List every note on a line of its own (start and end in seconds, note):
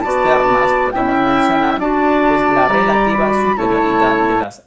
0.00 0.92 B3
0.00 0.92 F#4
0.00 0.92 D5
0.00 0.88 A5
0.90 1.78 C#4
0.90 1.80 E4
0.90 1.80 E5
0.90 1.79 G5
1.78 2.67 D4
1.78 2.68 F#4
1.78 3.56 D5
1.78 2.67 A5
2.67 3.56 G3
2.67 3.12 G4
2.67 3.12 A#5
3.12 3.56 F#4
3.12 3.56 B5
3.56 4.44 A3
3.56 4.44 E4
3.56 4.44 C#5
3.56 4.44 A5